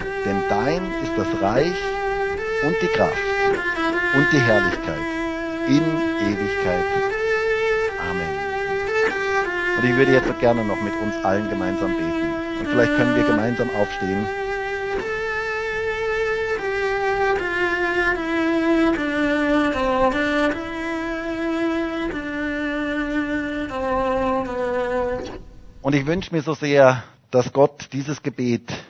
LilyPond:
\new Staff \with { instrumentName = "cello" } { \time 4/4 \tempo 4 = 76 g'4 e'4 g'4 a'4 | g'8 f'16 e'16 f'4 e'2 | g'4 a'4 g'4~ g'16 a'16 g'8 | f'4 e'2. |
d'4 g'2 a'4~ | a'4 g'4 f'4 e'4 | d'4 c'8 d'8 e'2 | d'2 c'4 b4 | }